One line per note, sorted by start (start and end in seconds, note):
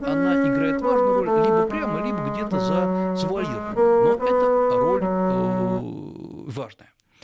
0.00 0.80 C#4
0.80 1.22 B3
1.24 1.66 A3
1.69 2.50 G#3
2.50 3.33 F#3
3.36 3.75 G#3
3.75 4.16 A#3
4.19 5.00 B3
5.00 5.81 F#3